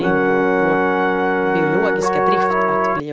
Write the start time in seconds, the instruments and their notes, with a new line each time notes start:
0.00 tuba F#3, trombone C#4, horn A#4, trumpet F#5
2.01 trombone F#4, trumpet C#5
2.49 trombone E4